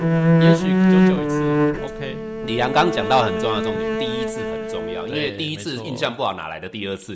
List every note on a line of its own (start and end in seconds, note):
0.00 0.59 E3
0.59 1.15 F#3
1.15 1.74 D3
1.76 5.28 A3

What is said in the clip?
也许久久一次，OK。李阳刚讲到很重要的重点，第一次很重要，因为第一次印象不好，哪来的第二次？